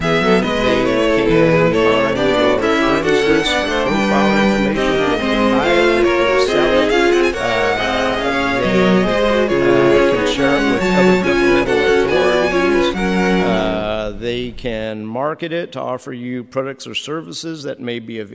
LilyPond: <<
  \new Staff \with { instrumentName = "violin" } { \time 4/4 \tempo 4 = 139 e''4 dis''4 cis''4 b'4 | cis''4 d''4 e''4 fis''4~ | fis''4 g''2 dis''4~ | dis''4 f''4 cis''4 dis''4 |
f''8 fis''16 gis''16 fis''2 f''4 | dis''2 cis''2 | fis''4 a''4 gis''4 fis''4 | gis''2 fis''2 | }
  \new Staff \with { instrumentName = "violin" } { \time 4/4 gis'8 a'8 b'4. a'4 gis'8 | a'4 g'8 fis'8 e'4 a'4 | d''8 c''8 b'2 g'4 | c''2 ais'4 gis'4~ |
gis'4 cis''4 dis''4~ dis''16 cis''8.~ | cis''4 c''4 gis'2 | cis''2~ cis''8 b'8 a'4 | d''4 cis''8 b'8 ais'2 | }
  \new Staff \with { instrumentName = "viola" } { \time 4/4 b4. e'2~ e'8~ | e'4 d'4 a'8 g'8 fis'8 e'8 | d'2. dis'8 d'8 | c'4 f'4. fis'8 f'8 dis'8 |
f'4 ais'4 gis'2 | ais'4 gis'8 fis'8 f'4. dis'8 | cis'4 fis'4 f'4 fis'4~ | fis'4 f'4 cis'2 | }
  \new Staff \with { instrumentName = "cello" } { \time 4/4 e8 fis8 gis4 a4 e4 | a4 b4 cis'4 d'8 cis'8 | b8 a8 g2 c'8 ais8 | gis4 a4 ais4 c'4 |
cis'8 c'8 ais4 c'4 cis'4 | fis4 gis4 cis4 cis'8 b8 | ais8 gis8 fis4 cis'4 d'8 cis'8 | b4 cis'4 fis2 | }
>>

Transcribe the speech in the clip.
they can mine your friends list, your profile information, they can buy it, they can sell it, uh, they uh, can share it with other governmental authorities. Uh, they can market it to offer you products or services that may be of